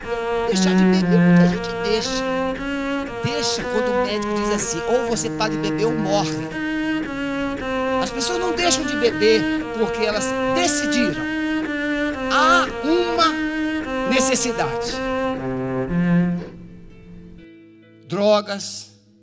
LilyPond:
\new Staff \with { instrumentName = "cello" } { \time 4/4 \tempo 4 = 117 ais4 fis4 f4 ais4 | c'4 cis'4 ais4 b4 | gis4 ais4 dis2~ | dis8. dis'4 cis'4 c'4 ais16~ |
ais8. c'8 d'8 dis'4 ais4 c'16~ | c'8. d'4 dis'4 d'4 c'16~ | c'8. ais4 dis'4~ dis'16 c'4 | ais4 c'4 c4 f4 | }